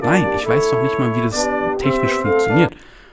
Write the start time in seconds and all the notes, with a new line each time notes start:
0.00 A#3 D4 F4 D5
0.23 G4
0.41 A3 E4 A4 C#5
1.31 B3 D4 D5
1.38 G4
1.82 C4 E5
2.03 B3
2.24 A3 A4 F5
2.48 D4 B4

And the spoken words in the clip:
Nein, ich weiß noch nicht mal, wie das technisch funktioniert.